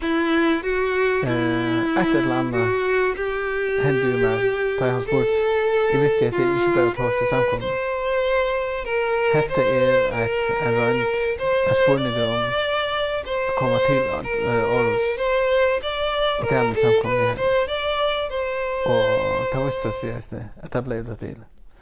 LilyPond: \new Staff \with { instrumentName = "violin" } { \time 4/4 \tempo 4 = 95 e'4 fis'4 e'2 | fis'4 g'2. | a'2 f'4 b'4 | c''2 ais'4 c''4 |
ais'2 c''4 d''4~ | d''4 c''4. ais'4. | c''4 d''4 ais'8 a'8 b'8 c''8 | d''4 c''2. | }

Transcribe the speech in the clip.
Eh, ett eller annat hände ju mig. Ta hans bort. Jag visste att det är inte bara tås i samkomna. Hette er et en rønt, en spårning om att komma till Aros och till henne samkomne her. Og det visste sig at det ble det til.